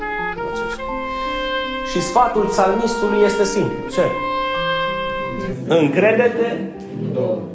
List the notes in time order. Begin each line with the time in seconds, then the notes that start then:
0.00 G#4
0.36 A#4
0.78 C5
2.35 A#4
3.91 C5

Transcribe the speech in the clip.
în aceștia. Și sfatul psalmistului este simplu. Ce? Încrede-te